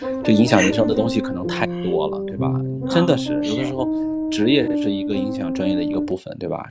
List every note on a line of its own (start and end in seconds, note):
0.01 0.23 C4
0.23 0.46 D4
0.46 0.69 D#4
0.69 0.93 D4
0.95 1.42 C4
1.43 1.88 F3
1.88 2.35 G3
2.37 2.81 C3
2.81 3.25 C4
3.25 3.72 D4
3.77 4.66 D#4
4.66 5.13 D4
5.13 5.60 C4
5.61 6.07 D4